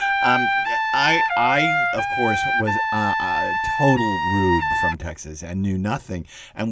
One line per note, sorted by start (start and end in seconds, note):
0.00 0.65 G5
0.65 1.29 A5
1.29 1.95 F5
1.97 2.63 G5
2.66 3.97 A5
3.97 4.60 A#5
4.60 4.93 A5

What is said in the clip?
Um, I I of course was uh, a total rube from Texas and knew nothing, and